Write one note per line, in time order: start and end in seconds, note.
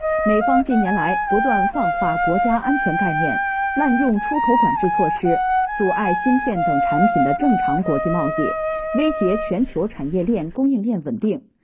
0.00 0.40 D#5
0.40 0.62 F5
0.69 0.84 F#5
0.84 1.28 G#5
1.28 1.72 G5
1.72 2.59 F5
2.61 4.13 G5
4.15 4.33 G#5
4.33 4.76 A#5
4.76 5.19 G#5
5.23 5.66 F#5
5.66 6.53 G#5
6.54 7.37 F5
7.37 7.81 F#5
7.82 9.56 D#5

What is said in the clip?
美方近年来不断泛化国家安全概念，滥用出口管制措施，阻碍芯片等产品的正常国际贸易，威胁全球产业链供应链稳定，